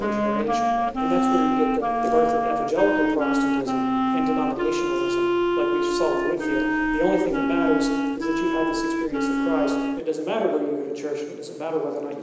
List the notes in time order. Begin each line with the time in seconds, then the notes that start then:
0.00 G#3
0.46 A#3
0.93 C4
1.80 A#3
2.74 D#4
3.17 C#4
3.64 C4
4.56 F4
6.37 D#4
7.30 C#4
8.18 E4
9.10 C#4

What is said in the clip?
regeneration. And that's where you get the, the birth of evangelical Protestantism and denominationalism, like we saw with Whitefield. The only thing that matters is that you've had this experience of Christ. It doesn't matter where you go to church, it doesn't matter whether or not you